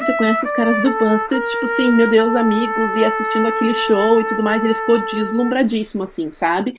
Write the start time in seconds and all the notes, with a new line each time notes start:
0.00 E5
0.44 D5
0.86 A4
1.32 A#4
2.17 A4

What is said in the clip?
Você conhece os caras do Buster? Tipo assim, meu Deus, amigos, e assistindo aquele show e tudo mais. Ele ficou deslumbradíssimo, assim, sabe?